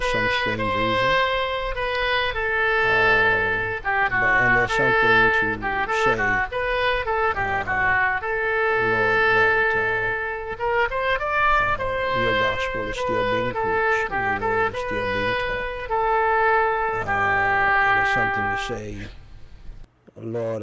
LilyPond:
\new Staff \with { instrumentName = "oboe" } { \time 4/4 \tempo 4 = 102 b'4 c''2 b'4 | a'2~ a'8 g'8 fis'4 | a'4. g'8 a'8 fis'8 b'4 | a'8 g'8 fis'4 a'2~ |
a'2 ais'8 c''8 d''4 | c''2 b'4 a'4 | g'8 a'8 b'2 a'4~ | a'4 g'2. | }